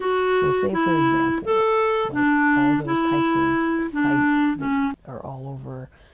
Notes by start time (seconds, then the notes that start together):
0.00 F#4
0.71 E4
1.44 A4
2.11 D4
2.84 E4
3.91 D4
4.57 C#4